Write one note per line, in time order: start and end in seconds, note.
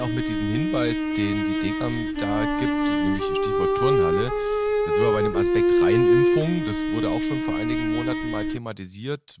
0.00 2.14 D#4
2.15 3.19 D4
3.19 4.26 G4
4.27 5.33 G#4
5.33 6.40 F4
6.42 8.56 D#4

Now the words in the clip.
auch mit diesem Hinweis, den die Degam da gibt, nämlich Stichwort Turnhalle, da sind wir bei dem Aspekt Reinimpfung. Das wurde auch schon vor einigen Monaten mal thematisiert,